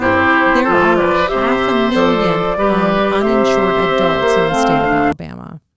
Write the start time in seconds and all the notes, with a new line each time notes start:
0.00 C4 E4 G4 C5
0.63 F3 F4 A4
0.96 B4 D5
1.27 C3 G4 C5 E5
1.93 F3 A4 D5
2.57 G3 G4 B4
3.19 C3 C5 E5
3.88 C4
4.20 A#3
4.47 A3 C4 F5
4.84 D4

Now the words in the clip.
are yeah. there are a half a million um, uninsured adults in the state of Alabama.